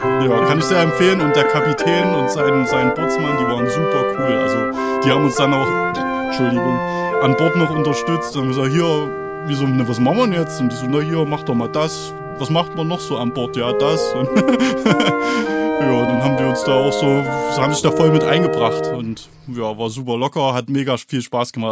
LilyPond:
<<
  \new Staff \with { instrumentName = "trumpet" } { \time 4/4 \tempo 4 = 101 c''8 d''8 e''4 f''4 g''4 | f''4 e''4 d''4 e''4 | c''4 f''4 g''4 a''4 | f''4 d''4 dis''2~ |
dis''1~ | dis''1~ | dis''4 f''4 g''2 | f''2 dis''2 | }
  \new Staff \with { instrumentName = "horn" } { \time 4/4 g'4 c''2 b'4 | a'4 g'8 a'8 b'4 c''4 | g'4 a'4 c''2~ | c''4 ais'2.~ |
ais'1~ | ais'2. c''4~ | c''4 ais'2 c''4~ | c''4 ais'8 gis'8 g'2 | }
  \new Staff \with { instrumentName = "trombone" } { \time 4/4 e'8 f'8 g'4 a'4 d'4 | c'8 d'8 e'8 f'8 g'2 | e'4 f'4. e'8 f'4~ | f'2 g'2~ |
g'1~ | g'2. gis'4 | g'4 f'4 dis'2~ | dis'4 d'4 ais2 | }
  \new Staff \with { instrumentName = "tuba" } { \time 4/4 c4 c'8 b8 a4 g4 | a8 b8 c'4 g4 c'4~ | c'8 ais8 a8 f8 c'4 f4 | a4 ais4 dis2~ |
dis1~ | dis2. gis8 ais8 | c'4 d'4 dis'8 d'8 c'8 ais8 | gis4 ais4 dis2 | }
>>